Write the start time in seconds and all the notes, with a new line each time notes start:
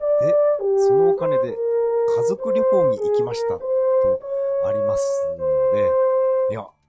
0.00 D5
0.59 G4
1.18 C5
1.48 A#4
2.38 C5
2.97 G#4
3.28 A#4
3.60 C5
4.20 C#5
5.38 C5